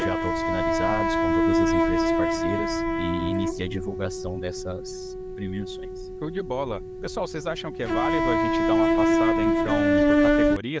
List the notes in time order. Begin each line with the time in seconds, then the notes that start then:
0.00 E4
3.49 F#4
7.89 E4
9.68 D4